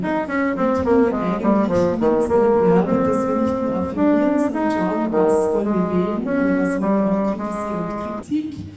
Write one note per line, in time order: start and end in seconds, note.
0.03 0.27 D#4
0.27 0.55 C#4
0.56 0.84 C4
0.85 1.11 A#3
1.11 1.39 G#3
1.42 1.67 G3
1.67 1.96 F3
2.00 2.28 D#3
2.28 2.84 A#3
2.84 3.95 C4
3.95 4.51 D4
4.53 5.09 D#4
5.10 5.63 D#3
5.63 6.20 G#3
6.24 6.80 C#4
6.80 7.37 G3
7.37 8.22 G#3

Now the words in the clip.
Ja? Wie tun wir eigentlich mit einem Erbe, das wir nicht nur affirmieren, sondern schauen, was wollen wir wählen, aber was wollen wir auch kritisieren. Und Kritik